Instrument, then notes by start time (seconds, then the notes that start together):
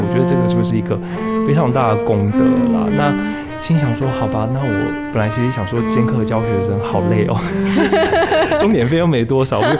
double bass
0.00 F3
1.16 A3
1.74 A#3
2.29 C4
2.89 D4
3.47 D#4
3.73 D4
4.04 C4
4.59 D4
5.18 D#4
5.77 A3
6.34 A#3
6.92 F3
7.47 G3